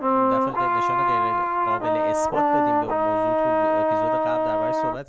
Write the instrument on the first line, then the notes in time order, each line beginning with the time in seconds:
trombone
0.00 C4
0.55 F4
1.80 D#4
2.34 D4
2.89 D#4